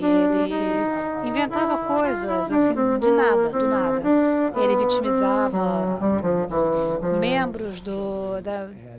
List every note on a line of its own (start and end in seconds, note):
0.00 0.49 D4
0.49 1.49 D#4
1.49 1.99 E4
2.03 2.27 F4
2.27 2.50 E4
2.50 2.75 D4
2.75 3.00 C4
3.00 3.50 A#3
3.51 4.01 C4
4.02 4.52 D4
4.53 5.02 B3
5.02 5.51 C4
5.51 5.99 F#3
5.99 6.21 G3
6.21 6.46 F3
6.50 7.00 E3
7.00 7.50 F3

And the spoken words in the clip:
ele inventava coisas assim, de nada, do nada. Ele vitimizava membros do, da,